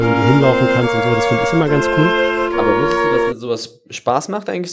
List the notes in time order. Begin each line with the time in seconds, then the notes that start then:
0.00 A#2 C#4 A#4 F5
0.41 C4 C5
0.80 A#3 C#5
1.66 A3 F4 C5
2.51 A#3 A#4 C#5